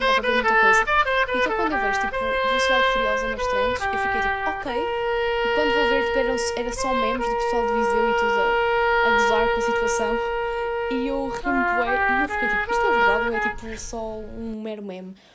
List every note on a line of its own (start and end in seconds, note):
0.00 0.21 C5
0.22 0.43 B4
0.43 0.85 A4
0.86 1.05 D5
1.05 1.26 C5
1.27 1.48 B4
1.48 1.69 A4
1.70 2.12 G4
2.12 3.37 C5
3.37 3.79 B4
3.79 4.64 G4
4.67 6.76 A#4
6.76 7.18 C5
7.18 11.41 A#4
11.43 11.85 F4
11.85 12.28 G4
12.28 12.67 G#4
12.67 13.30 A#4
13.32 13.53 G#4